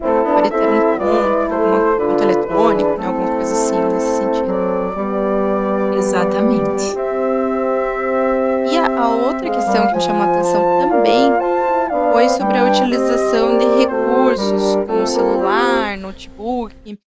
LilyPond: <<
  \new Staff \with { instrumentName = "flute" } { \time 4/4 \tempo 4 = 121 a'4 e''4 d''4 c''4 | b'2 a'2~ | a'4 d''2.~ | d''2 e''2~ |
e''2. f''4 | gis''4 a''4 f''4 a''4 | f''4 g''4 dis''4 d''4 | c''4 ais'4 a'4 g'4 | }
  \new Staff \with { instrumentName = "horn" } { \time 4/4 e'4 a'4 b'4 a'4~ | a'4 gis'4 e'2~ | e'4 a'4 g'2~ | g'1~ |
g'2. gis'8 ais'8 | c''2 d''4 c''4 | d''4 b'4 g'2 | fis'4 g'4 f'2 | }
  \new Staff \with { instrumentName = "horn" } { \time 4/4 c'8 d'8 e'4 f'8 e'4. | f'4 e'8 d'8 c'2~ | c'2 b2~ | b2 c'2~ |
c'1 | f'2.~ f'8 e'8 | d'8 c'8 d'4 c'2~ | c'4 d'4 c'2 | }
  \new Staff \with { instrumentName = "bassoon" } { \time 4/4 a8 b8 c'4 gis4 a4 | d4 e4 a2~ | a4 fis4 g2~ | g2 c'2~ |
c'2. gis8 g8 | f2 ais4 f'4 | b4 g4 c'4 ais4 | a4 g4 a8 ais8 c'4 | }
>>